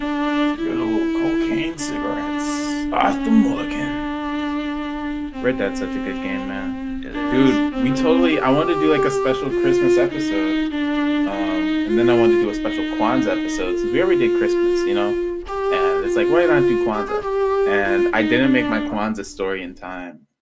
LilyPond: \new Staff \with { instrumentName = "viola" } { \time 4/4 \tempo 4 = 101 d'4 e'2 d'4~ | d'4 cis'4 d'2~ | d'4 c'2. | d'4 c'4 g'2 |
f'4 dis'4 d'4 dis'4 | f'4 dis'2 f'4~ | f'2 g'4 f'4~ | f'8 g'16 gis'16 g'4 f'8 dis'8 d'4 | }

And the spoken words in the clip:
Good old cocaine cigarettes. Arthur Morgan. Red Dead's such a good game, man. It is, Dude, we totally I wanted to do like a special Christmas episode. Um, and then I wanted to do a special Kwanzaa episode since we already did Christmas, you know? And it's like, why not do Kwanzaa? And I didn't make my Kwanzaa story in time.